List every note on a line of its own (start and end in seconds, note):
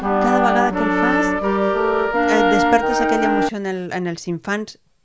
0.00 0.69 G3
0.00 0.70 B3
0.00 0.73 D4
0.00 0.70 G4
0.69 1.39 F#3
0.69 1.41 D4
0.69 1.42 A4
0.69 2.12 D5
1.40 1.73 G3
1.40 2.11 G4
1.40 3.49 A#4
1.73 2.08 A3
2.11 2.80 A#3
2.11 2.82 D4
2.11 2.80 F5
2.80 3.49 D#3
2.80 3.16 D#4
2.80 3.49 G5
3.16 3.49 D4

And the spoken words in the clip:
cada vegada que el fas eh, despertes aquella emoció en, el, en els infants